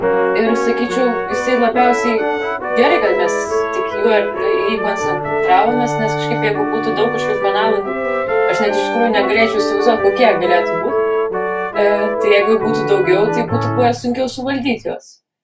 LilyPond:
<<
  \new Staff \with { instrumentName = "trumpet" } { \time 4/4 \tempo 4 = 138 fis'4 cis''2 d''4 | e''4 fis''4 d''4 e''8 d''8 | cis''4 b'4 cis''4 d''4 | e''4 fis''2 d''4~ |
d''2 e''4 f''4 | g''4 e''4 d''2 | e''4 cis''4 d''4 e''8 d''8 | cis''4 b'2 a'4 | }
  \new Staff \with { instrumentName = "horn" } { \time 4/4 cis'4 fis'4 ais'4 b'4 | a'2 b'2 | a'4 b'4 a'2~ | a'1 |
b'2 c''2~ | c''8 b'4 a'4. b'4~ | b'4 a'2 b'4~ | b'8 a'4. gis'4 e'4 | }
  \new Staff \with { instrumentName = "trombone" } { \time 4/4 ais4 cis'4 fis'2 | e'4 d'8 e'8 fis'4 e'4~ | e'2. a8 d'8~ | d'8 cis'8 d'2 fis'4~ |
fis'4 g'2 a'4 | d'4 e'16 fis'16 g'4 fis'8 g'8 fis'8 | e'2 fis'4 e'4~ | e'8 fis'16 g'16 fis'4 e'8 d'8 cis'4 | }
  \new Staff \with { instrumentName = "tuba" } { \time 4/4 fis4 ais4 fis4 b4 | cis'4 d'8 cis'8 b8 a8 gis4 | a4 gis4 a8 g8 fis8 d8 | a4 d2 d'4 |
b4 g4 c'8 b8 a4 | g4 c'8 cis'8 d'4 g4 | gis4 a4 fis4 gis4 | a4 d4 e4 a,4 | }
>>